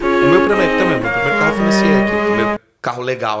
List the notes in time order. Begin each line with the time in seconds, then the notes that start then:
0.00 C#4 F4 G#4 C#5
0.50 C4 D#4 D#5
1.00 A#3 A#4 C#5 F5
1.30 G#3
1.56 G3 D#5
2.06 G#3 G#4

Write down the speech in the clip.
o meu primeiro também, o meu primeiro carro eu financiei aqui, o primeiro carro legal